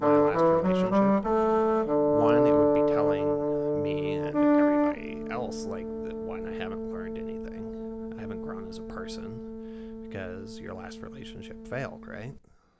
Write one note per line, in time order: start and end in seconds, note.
0.00 0.31 D3
0.32 0.62 E3
0.62 0.90 F#3
0.90 1.21 G3
1.23 1.85 A3
1.85 4.32 D3
4.32 4.94 D4
4.94 12.36 A3